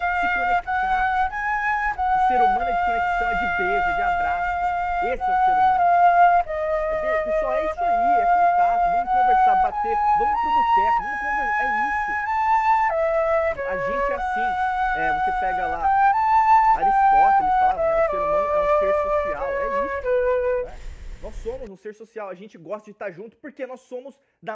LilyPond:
\new Staff \with { instrumentName = "flute" } { \time 4/4 \tempo 4 = 93 f''4 fis''4 gis''4 fis''4 | f''1 | fis''4 f''4 dis''2 | f''2 fis''4 gis''4 |
ais''4 gis''2 a''4 | e''4 cis''4 fis''2~ | fis''8 g''8 a''4 g''4 fis''8 e''8 | d''2 cis''4 b'4 | }